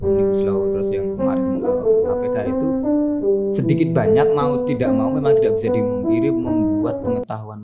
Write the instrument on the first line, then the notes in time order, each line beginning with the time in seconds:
tuba
0.01 G3
1.18 C4
1.63 B3
1.83 A3
2.03 B3
2.44 C4
2.83 D4
3.21 G3
3.61 E3
4.03 A3
4.39 B3
4.84 C4
5.22 A3
5.66 B3
6.03 E4
6.46 D#4
6.83 C#4
7.04 B3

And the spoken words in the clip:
omnibus law terus yang kemarin eh, KPK itu sedikit banyak mau tidak mau memang tidak bisa dimungkiri membuat pengetahuan